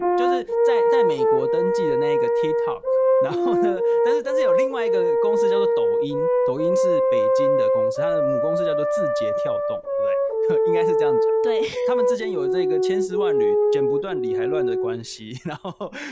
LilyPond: \new Staff \with { instrumentName = "horn" } { \time 4/4 \tempo 4 = 128 f'4 ais'4. a'8 ais'4~ | ais'2 c''4 f'4 | ais'4 c''4 ais'2~ | ais'4 b'4 c''2~ |
c''4 d''2.~ | d''4 cis''4 a'2~ | a'4 b'4 fis'2 | gis'2 fis'2 | }